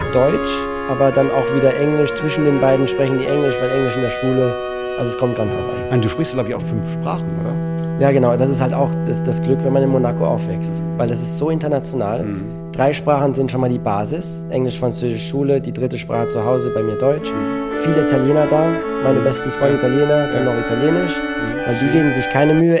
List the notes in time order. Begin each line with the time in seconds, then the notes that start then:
0.00 C#4 F4 G#4 C#5
1.10 A#3 A#4
2.17 F#3 F#4
3.26 B3 B4 D#5
4.37 B3 F#4
5.45 B2
6.53 E3 G4 E5
16.09 G#4
17.17 A3 C#4 A4
17.71 B3 D4
18.28 C#4 E4
18.82 A3 C#4
19.34 D4 F#5
20.47 C#4
21.52 B3 B4 G5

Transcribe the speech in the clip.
Deutsch, aber dann auch wieder Englisch. Zwischen den beiden sprechen die Englisch, weil Englisch in der Schule, also es kommt ganz ja. auf an. Meine, du sprichst, glaube ich, auch fünf Sprachen, oder? Ja, genau. Das ist halt auch das, das Glück, wenn man in Monaco aufwächst, mhm. weil das ist so international. Mhm. Drei Sprachen sind schon mal die Basis. Englisch, Französisch, Schule, die dritte Sprache zu Hause, bei mir Deutsch. Mhm. Viele Italiener da, meine mhm. besten Freunde ja. Italiener, dann ja. noch Italienisch, mhm. weil die geben sich keine Mühe,